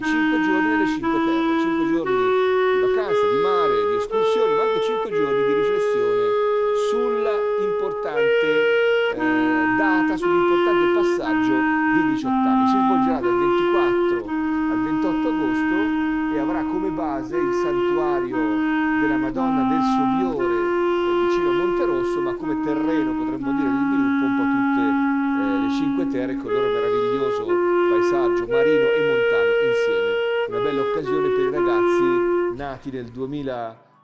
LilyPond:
\new Staff \with { instrumentName = "clarinet" } { \time 4/4 \tempo 4 = 59 dis'4 e'4 fis'4 gis'4 | a'4 gis'2. | ais'4 dis'4 f'4 dis'4 | c'4 f'4 dis'2~ |
dis'4 f'4 dis'4 c'4 | f'2 dis'4 cis'4~ | cis'2 gis'4 f'4 | ais'2 gis'8 fis'8 f'4 | }